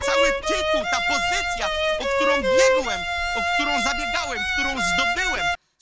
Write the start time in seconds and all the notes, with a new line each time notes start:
0.01 C#5
0.42 D#5
0.83 F5
1.60 D#5
2.02 C#5
2.42 C5
2.83 F5
4.34 F#5
4.76 F5
5.17 F#5
5.38 F5